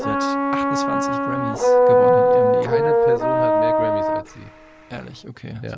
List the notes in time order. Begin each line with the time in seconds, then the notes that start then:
0.00 C#4
1.59 B3
2.68 A#3
3.19 D#4